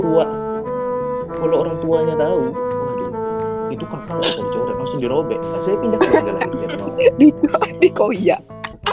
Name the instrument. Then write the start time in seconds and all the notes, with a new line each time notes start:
bassoon
0.00 A3
0.62 B3
1.27 E3
1.90 A#3
2.51 B3
3.11 A3
3.76 G#3
4.07 E3
4.37 B3
5.02 E3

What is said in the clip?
tua kalau orang tuanya tahu waduh itu kakak nggak bisa dicoret langsung dirobek. Ah, saya pindah keluarga lagi ya teman di di koya.